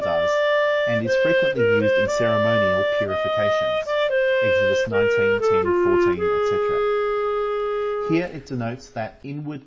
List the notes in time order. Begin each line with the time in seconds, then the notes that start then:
0.00 D5
1.04 C5
1.56 A#4
1.81 C5
2.07 D5
3.07 D#5
3.85 D5
4.09 C5
4.90 A#4
5.39 A4
5.64 F4
6.17 G#4